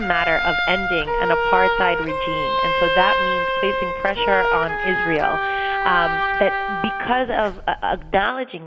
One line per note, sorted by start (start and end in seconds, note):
0.00 1.03 F5
1.06 2.06 A#4
2.06 4.13 C5
4.15 4.67 A#4
4.67 5.19 G#4
5.19 7.26 G4